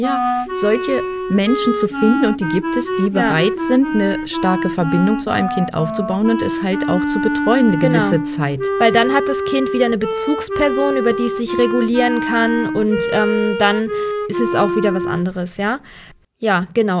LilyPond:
\new Staff \with { instrumentName = "clarinet" } { \time 4/4 \tempo 4 = 126 b4 fis'2 gis'4 | cis'4 dis'8 e'8 fis'8 cis'8 fis'8 e'8 | dis'4 e'4 cis'4 b4 | a4 e'4 d'2~ |
d'2 g'2~ | g'4 a'4 g'2 | f'4 dis'2 ais'4~ | ais'4 gis'4 f'2 | }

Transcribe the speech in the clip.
Ja, solche Menschen zu finden und die gibt es, die bereit sind, eine starke Verbindung zu einem Kind aufzubauen und es halt auch zu betreuen eine genau. gewisse Zeit. Weil dann hat das Kind wieder eine Bezugsperson, über die es sich regulieren kann und ähm, dann ist es auch wieder was anderes, ja. Ja, genau.